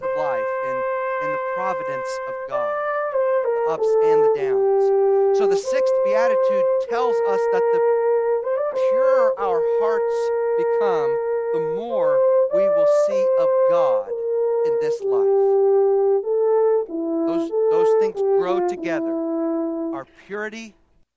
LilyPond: \new Staff \with { instrumentName = "horn" } { \time 4/4 \tempo 4 = 96 c''1 | d''4 c''8 ais'8 a'4 g'4~ | g'4 c''2 ais'4~ | ais'4. c''16 d''16 c''4 ais'4~ |
ais'2. c''4 | d''4 c''4. ais'4. | g'2 a'4 e'4 | a'4 g'8 f'8 e'2 | }